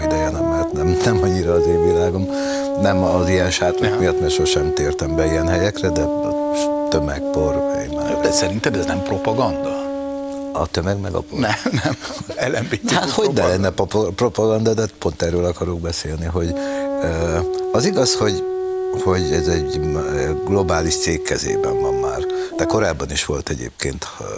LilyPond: \new Staff \with { instrumentName = "horn" } { \time 4/4 \tempo 4 = 84 dis'8 e'8 fis'4 gis'4 cis'4~ | cis'4 fis'2 e'4 | d'2 cis'4 d'4 | cis'2. d'4~ |
d'1~ | d'2. cis'4 | fis'1~ | fis'2 g'4 fis'8 e'8 | }